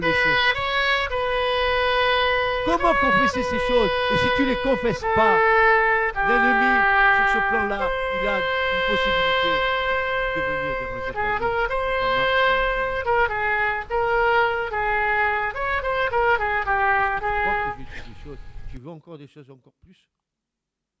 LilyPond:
\new Staff \with { instrumentName = "oboe" } { \time 4/4 \tempo 4 = 108 b'4 cis''4 b'2~ | b'4 cis''4 b'2~ | b'4 a'2 g'4~ | g'2 c''2~ |
c''1 | gis'8 ais'8 c''2~ c''8 ais'8 | gis'4 ais'4. gis'4. | cis''8 c''8 ais'8 gis'8 g'4 gis'4 | }